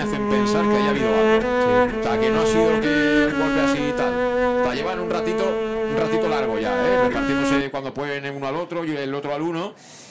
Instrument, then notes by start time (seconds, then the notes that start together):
cello
0.00 G#3
0.97 A3
1.41 B3
1.90 A3
2.82 D4
3.30 C#4
3.77 B3
4.74 A3
6.63 B3
7.13 C#4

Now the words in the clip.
hacen pensar que haya habido algo. Sí. O sea, que no ha sido que un golpe así y tal. O sea, llevan un ratito, un ratito largo ya, ¿eh? repartiéndose cuando pueden uno al otro y el otro al uno.